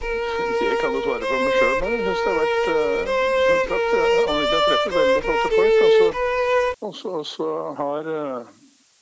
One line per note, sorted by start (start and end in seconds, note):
0.01 1.20 A#4
1.20 1.81 C5
1.83 3.05 A#4
3.05 3.67 C5
3.68 4.27 A#4
4.27 4.88 D5
4.90 5.21 C5
5.22 5.50 A#4
5.50 6.11 A4
6.12 6.73 B4